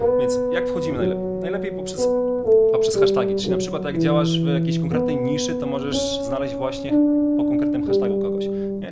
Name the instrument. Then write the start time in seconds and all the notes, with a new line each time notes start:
tuba
0.00 B3
0.99 F#3
1.97 B3
2.45 A3
2.94 G3
3.47 F#3
3.93 E3
4.91 B3
5.91 C#4
6.89 D4
7.86 G3